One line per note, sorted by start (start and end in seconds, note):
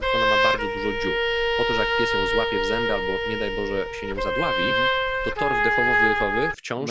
0.01 0.58 C5
0.58 4.14 A#4
4.17 5.35 C5
5.36 6.54 G#4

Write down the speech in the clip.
tylko ona ma bardzo dużo dziur. Po to, że jak pies ją złapie w zęby albo nie daj Boże się nią zadławi, mhm to tor wdechowo-wydechowy wciąż